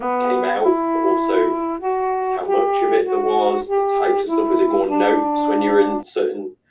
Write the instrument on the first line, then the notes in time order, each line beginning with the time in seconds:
saxophone
0.00 B3
0.60 E4
1.79 F#4
2.45 G4
3.02 F#4
3.65 G4
4.24 E4
4.85 D4